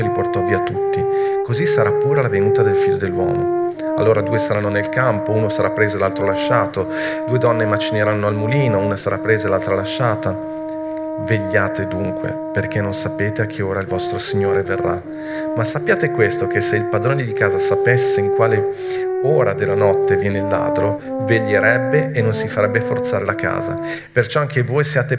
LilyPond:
\new Staff \with { instrumentName = "horn" } { \time 4/4 \tempo 4 = 80 f'4 g'4 gis'4 g'4 | f'4 dis'8 d'8 dis'2 | d'4 dis'2 d'4 | dis'1~ |
dis'2~ dis'8 f'8 g'8 f'8 | dis'4 f'2 g'4~ | g'4 fis'4 g'4 d'4 | c'4. b16 a16 b4 e'4 | }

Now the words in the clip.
e li portò via tutti. Così sarà pure la venuta del figlio dell'uomo allora due saranno nel campo, uno sarà preso e l'altro lasciato, due donne macineranno al mulino, una sarà presa e l'altra lasciata. Vegliate dunque, perché non sapete a che ora il vostro Signore verrà. Ma sappiate questo, che se il padrone di casa sapesse in quale ora della notte viene il ladro, veglierebbe e non si farebbe forzare la casa. Perciò anche voi siate